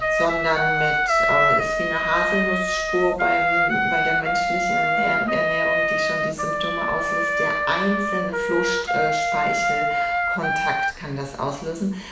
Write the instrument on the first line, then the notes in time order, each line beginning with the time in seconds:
trumpet
0.00 D#5
0.28 E5
0.55 F#5
1.08 E5
1.59 D#5
3.18 F5
3.69 F#5
4.24 F5
5.27 D#5
6.37 D5
8.32 A#4
8.87 F5
10.42 G5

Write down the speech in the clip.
sondern mit, äh, ist wie eine Haselnussspur beim, bei der menschlichen Ernährung, die schon die Symptome auslöst. Der einzelne Flohspeichel Kontakt kann das auslösen,